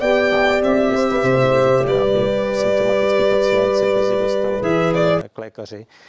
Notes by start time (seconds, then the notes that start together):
0.00 B3 G4 D5 G5
0.62 C4 E5
0.94 C5
1.10 B4
1.22 C3 C5
1.84 G3 B4 D5
4.60 E3 G#4 E5
4.94 D5